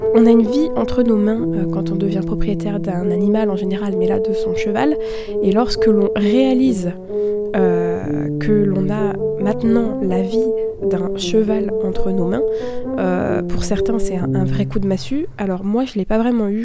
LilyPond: \new Staff \with { instrumentName = "tuba" } { \time 4/4 \tempo 4 = 131 a4 b2 e4~ | e2~ e8 gis4.~ | gis8 a2. gis8~ | gis8 a4 gis4 fis4 gis8~ |
gis8 a4 d2 g8 | a8 b8 g8 c'8 ais8 a4 g8~ | g8 f8 g8 a8 ais4 a8 b8 | c'4 f4 g4 c4 | }